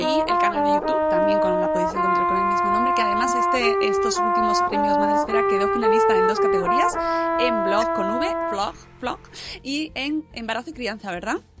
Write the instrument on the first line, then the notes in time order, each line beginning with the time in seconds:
trombone
0.00 D#4
0.28 F4
0.54 D4
0.82 D#4
1.94 F4
3.60 G4
4.15 F4
4.71 D4
5.28 G4
5.82 A4
6.35 G4
6.65 F4
6.94 E4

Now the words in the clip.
Y el canal de YouTube, también con, la podéis encontrar con el mismo nombre, que además este, estos últimos premios Madresfera quedó finalista en dos categorías, en blog con V, vlog, vlog, y en embarazo y crianza, ¿verdad?